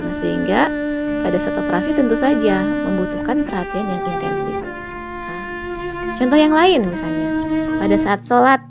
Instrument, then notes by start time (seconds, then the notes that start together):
cello
0.00 D4
3.47 G4
4.63 F4
6.92 D#4